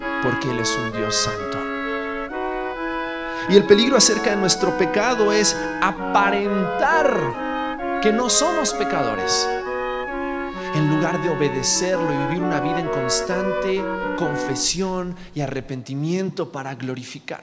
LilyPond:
<<
  \new Staff \with { instrumentName = "flute" } { \time 4/4 \tempo 4 = 131 cis''2 dis''4 e''4~ | e''4 fis''4 gis''2~ | gis''4 fis''2 gis''4~ | gis''4 fis''8 f''8 dis''8 f''8 fis''8 ais''8 |
gis''4 f''4 dis''4 f''4 | fis''4 gis''2 a''4~ | a''2 gis''4 fis''4 | e''4 d''4 cis''8 b'4. | }
  \new Staff \with { instrumentName = "oboe" } { \time 4/4 gis'4 cis''4 c''4 cis''4~ | cis''4 b'2. | cis''2 b'2~ | b'4 ais'4 b'4 cis''4 |
dis''4 cis''4 c''4 cis''4~ | cis''4 dis''4 cis''2~ | cis''2 b'4 a'8 b'8 | cis''4 b'4 ais'4 fis'4 | }
  \new Staff \with { instrumentName = "clarinet" } { \time 4/4 e'2 gis'2 | a'4 fis'4 e'2~ | e'2 dis'4 e'4 | dis'4 cis'4 gis'4 fis'8 f'8 |
dis'4 f'8 fis'8 gis'2 | fis'2 f'4 fis'4~ | fis'4. e'8 d'8 e'8 fis'4~ | fis'2 e'8 d'4. | }
  \new Staff \with { instrumentName = "bassoon" } { \time 4/4 cis'4 a4 gis4 cis'4~ | cis'4 dis'4 e'4. dis'8 | cis'8 b8 a4 b4 e4~ | e4 fis4 gis4 ais4 |
c'4 cis'4 gis4 cis'4 | ais4 b4 cis'4 fis4~ | fis2 b8 cis'8 d'4 | ais4 b4 fis4 b,4 | }
>>